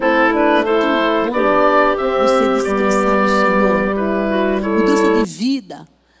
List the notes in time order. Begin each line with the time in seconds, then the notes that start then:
0.00 A3 C4 E4 A4
0.33 D4 B4
0.64 E4 A4 C5
1.29 B3 D4 G4 D5
1.97 C4 E5
2.64 G3 B3 D5
3.96 E4 B4
4.29 F#4
4.61 E4 A4 C#5